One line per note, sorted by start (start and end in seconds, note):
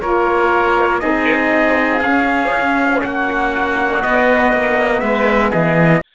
0.00 1.02 A#3
0.00 1.00 F4
0.00 1.00 A#4
0.00 0.99 C#5
0.99 2.00 C4
0.99 2.00 D#4
0.99 3.00 G#4
0.99 1.99 D#5
2.00 3.00 C#4
2.00 4.00 C#4
2.00 3.02 F5
3.03 4.03 A#3
3.03 5.02 F#4
3.03 4.02 F#5
4.00 6.00 B3
4.00 4.53 B3
4.00 4.99 D#5
4.53 5.01 A#3
4.99 5.51 G#3
4.99 5.49 B4
4.99 5.49 E5
5.49 6.01 E3
5.49 5.99 G#4
5.49 6.01 D#5